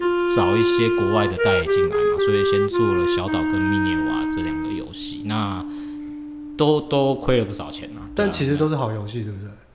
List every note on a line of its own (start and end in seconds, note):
0.00 1.34 F4
1.36 1.63 A#4
1.65 1.89 G4
1.89 2.16 G#4
2.16 2.70 G4
2.70 3.24 F4
3.24 4.86 D#4
4.86 8.90 D4